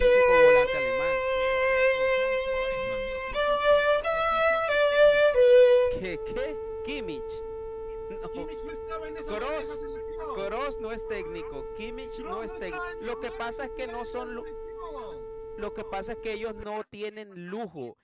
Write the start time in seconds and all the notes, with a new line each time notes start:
0.00 B4
0.65 C5
3.34 D5
4.04 E5
4.68 D5
5.34 B4
6.01 A4